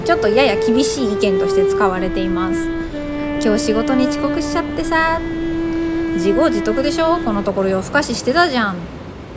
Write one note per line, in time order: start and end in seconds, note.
0.00 0.96 A4
0.96 1.93 G4
1.94 2.91 E4
2.91 4.82 D4
4.82 7.48 E4